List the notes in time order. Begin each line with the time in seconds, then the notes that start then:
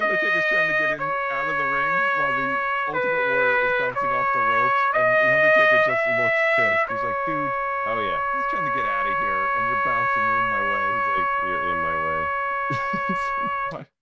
0.00 D#5
0.98 C#5
2.93 B4
3.94 C#5
4.92 D#5
5.88 E5
6.88 C#5